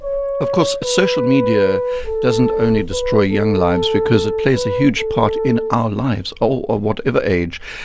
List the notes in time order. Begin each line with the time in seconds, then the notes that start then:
0.00 C#5
0.81 B4
2.04 A4
2.89 B4
3.29 A4
4.52 B4
4.96 A4